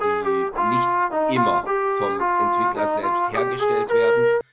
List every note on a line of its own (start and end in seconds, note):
0.00 0.23 G#4
0.23 0.51 G4
0.56 1.11 F4
1.11 1.35 D#4
1.35 1.63 F4
1.66 2.19 G4
2.19 2.75 F4
2.76 3.02 D#4
3.02 3.30 F4
3.34 3.59 G4
3.59 3.87 G#4
3.89 4.41 A#4